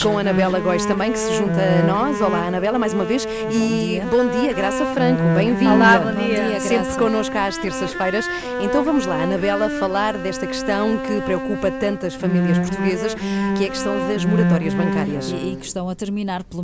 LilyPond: \new Staff \with { instrumentName = "cello" } { \time 4/4 \tempo 4 = 123 e8 fis8 gis4 a4 e4 | gis4 a2.~ | a16 b4 c'4 e4 g8.~ | g16 c'2. e'8 c'16~ |
c'16 f'4 b4 c'4 d'8.~ | d'16 c'2.~ c'8.~ | c'4 f4 g8 a8 g4 | c'4 f4 g4 c4 | }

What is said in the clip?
com a Anabela Góis também, que se junta a nós. Olá, Anabela, mais uma vez. e dia. bom dia, Graça Franco, bem-vinda. Olá, bom Bom dia. dia, Sempre Graça. connosco às terças-feiras. Então vamos lá, Anabela, falar desta questão que preocupa tantas famílias portuguesas, que é a questão das moratórias bancárias. E, e que estão a terminar, pelo